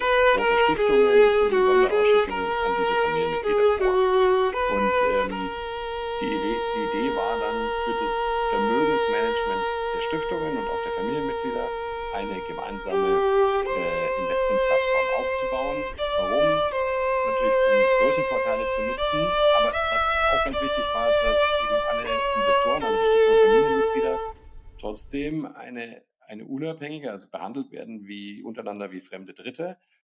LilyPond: \new Staff \with { instrumentName = "violin" } { \time 4/4 \tempo 4 = 79 b'8 ais'8 gis'4 fis'8 gis'8 ais'4~ | ais'8 gis'8 fis'4 b'4 ais'4~ | ais'1~ | ais'1~ |
ais'4 g'4 c''2~ | c''4 d''4 c''2~ | c''4 d''4 e''4 d''4~ | d''4 cis''4 a'2 | }